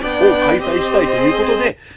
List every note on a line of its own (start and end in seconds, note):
0.00 0.59 B3
0.00 0.57 D4
0.00 0.57 D5
0.00 0.59 G5
0.59 1.70 C4
0.59 1.15 G4
0.59 1.70 C5
0.59 1.70 D#5
1.15 1.70 G#4